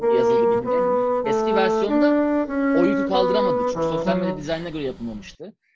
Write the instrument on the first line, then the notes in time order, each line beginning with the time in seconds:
bassoon
0.00 A#3
0.64 B3
1.23 A3
1.88 D4
2.47 C#4
3.11 B3
3.74 E3
4.04 F#3